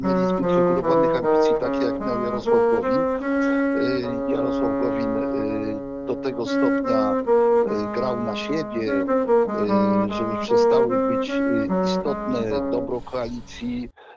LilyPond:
\new Staff \with { instrumentName = "bassoon" } { \time 4/4 \tempo 4 = 149 fis4 f4 e4 dis4 | cis4 gis4 ais4 c'4 | cis'2 cis2~ | cis1 |
cis'4 c'4 ais4 gis4~ | gis2 cis'8 c'8 ais8 gis8 | g4 gis4 ais4 c'4 | cis'4 fis4 gis4 cis4 | }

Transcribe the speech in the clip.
mieli zbyt wygórowanych ambicji, takie jak miał Jarosław Gowin. Y, Jarosław Gowin y, do tego stopnia grał na siebie, że już przestały być istotne dobro koalicji,